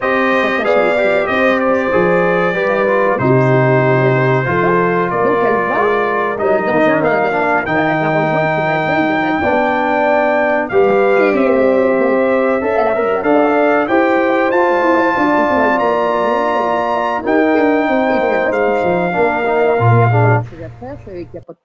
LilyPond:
<<
  \new Staff \with { instrumentName = "trumpet" } { \time 4/4 \tempo 4 = 94 dis''4 f''4 dis''8 d''4.~ | d''4 c''2. | d''2 dis''4 f''4 | g''1~ |
g''8. f''4 e''2~ e''16~ | e''8. f''4 g''4 a''4~ a''16~ | a''8. ais''2~ ais''16 g''4~ | g''4 f''2. | }
  \new Staff \with { instrumentName = "horn" } { \time 4/4 c''4 d''4 c''2 | b'4 g'2 a'4 | ais'1~ | ais'2~ ais'8. d''4~ d''16~ |
d''8. b'4 c''2 e''16~ | e''8. d''4 c''2 d''16~ | d''2. ais'4 | c''2 ais'4. gis'8 | }
  \new Staff \with { instrumentName = "trombone" } { \time 4/4 g'4 gis'8 g'4. gis'4 | g'8 f'8 dis'2 f'4~ | f'2 dis'4. d'8 | dis'2~ dis'8. d'4~ d'16~ |
d'8. g'2. a'16~ | a'16 ais'8 a'4 g'4 f'4~ f'16~ | f'2. dis'4~ | dis'2 d'8 dis'8 f'8 d'8 | }
  \new Staff \with { instrumentName = "tuba" } { \time 4/4 c'4 b4 c'4 f4 | g4 c2 f4 | ais4 gis4 g8 dis8 ais4 | dis2 dis'8. b4~ b16~ |
b8. g4 c'2 cis'16~ | cis'8. d'4 e'4 f'8 e'8 d'16~ | d'16 c'8 ais2~ ais16 dis'8 d'8 | c'8 ais8 gis8 f8 ais4 ais,4 | }
>>